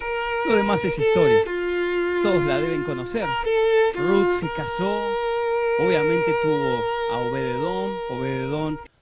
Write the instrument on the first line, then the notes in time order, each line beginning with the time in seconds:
violin
0.00 A#4
0.98 A4
1.46 F4
3.20 A#4
3.44 A4
3.95 F4
4.42 A#4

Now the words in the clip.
Lo demás es historia. Todos la deben conocer. Ruth se casó, obviamente tuvo a Obededón, Obededón